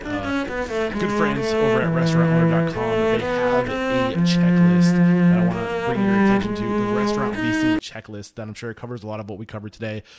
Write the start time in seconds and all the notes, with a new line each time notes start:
0.04 D4
0.24 C#4
0.48 B3
0.68 A3
0.93 G#3
1.36 A3
1.82 E3
2.74 A3
3.20 B3
3.67 C4
4.14 F3
5.51 A#3
5.95 G3
6.41 G#3
7.34 D#4